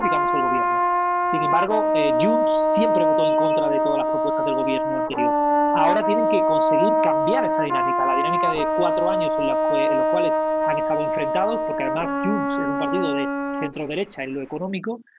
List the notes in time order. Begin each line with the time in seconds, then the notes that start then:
0.00 F4
1.68 D#4
5.15 D4
5.99 D#4
7.69 F4
8.57 D#4
12.01 C#4